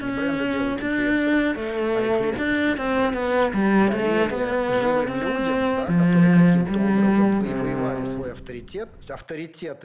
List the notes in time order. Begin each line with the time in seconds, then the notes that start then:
0.00 C#4
0.80 D4
1.55 A3
2.38 D4
2.77 C4
3.13 B3
3.53 G3
3.92 A3
4.30 B3
5.07 C4
5.87 F3
6.68 G3
7.44 C3